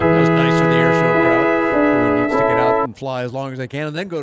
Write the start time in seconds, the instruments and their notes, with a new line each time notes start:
0.00 tuba E3, trombone G#4, horn B4, trumpet E5
1.14 tuba E4
1.72 tuba D4
2.29 tuba C#4, trombone E4, horn A4